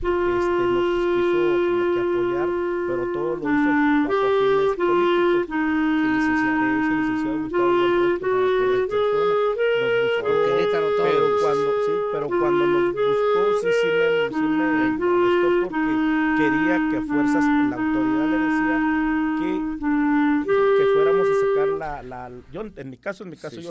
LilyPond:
\new Staff \with { instrumentName = "clarinet" } { \time 4/4 \tempo 4 = 88 f'1~ | f'4 d'4 g'4 f'4 | dis'2. f'4 | fis'4 gis'4 ais'4 gis'4~ |
gis'2 f'4 gis'4 | ais'4 dis'4 f'4 dis'4~ | dis'4 d'4 dis'2~ | dis'4 d'4 g'2 | }